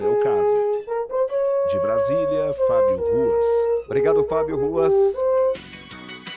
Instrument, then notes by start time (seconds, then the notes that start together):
horn
0.00 G#4
0.87 A#4
1.09 C5
1.29 C#5
2.57 C5
2.97 A#4
3.88 G#4
4.28 A#4
4.50 G#4
4.73 G4
5.14 C5